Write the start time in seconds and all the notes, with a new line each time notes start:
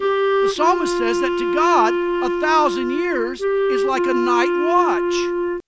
0.00 G4
0.56 F4
3.38 G4
3.93 F4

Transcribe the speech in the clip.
The psalmist says that to God, a thousand years is like a night watch,